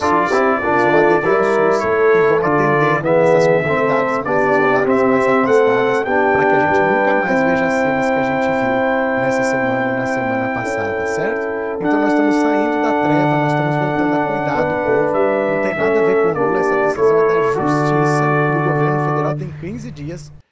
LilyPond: <<
  \new Staff \with { instrumentName = "trumpet" } { \time 4/4 \tempo 4 = 99 d''2. cis''4 | d''4 e''2 d''4 | e''4 fis''4 g''2~ | g''1~ |
g''2.~ g''8 fis''8~ | fis''1~ | fis''4 e''2 d''4 | cis''4 d''2. | }
  \new Staff \with { instrumentName = "horn" } { \time 4/4 a'8 g'8 f'4 ais'4 a'4~ | a'4 gis'4 a'4 g'4~ | g'4 a'4 g'4 b'4 | c''1~ |
c''4. a'2~ a'8~ | a'1 | b'2 a'4 g'4 | a'1 | }
  \new Staff \with { instrumentName = "trombone" } { \time 4/4 f'8 e'8 d'4 e'2 | f'4 b4 c'4 d'4 | c'2 d'2 | e'1~ |
e'2.~ e'8 d'8~ | d'1~ | d'2 cis'4 d'4 | e'4 fis'2. | }
  \new Staff \with { instrumentName = "tuba" } { \time 4/4 d'8 c'8 ais8 a8 g4 a4 | d4 e4 a4 b4 | c'4 a4 b4 g4 | c'1~ |
c'4. cis'2 d'8~ | d'4. d4. d'8 cis'8 | b8 a8 g4 a4 ais4 | a4 d2. | }
>>